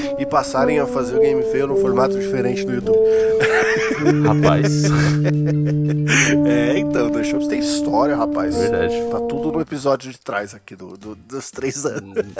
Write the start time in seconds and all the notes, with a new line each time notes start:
0.00 C#4
0.58 B3
1.12 A3
1.69 G3
2.84 A3
3.96 D3
6.25 D4
8.52 A#3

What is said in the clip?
e passarem a fazer o Game Fail num formato diferente no YouTube. Rapaz. É, então, The Shops tem história, rapaz. Verdade. Tá tudo no episódio de trás aqui do, do- dos três anos.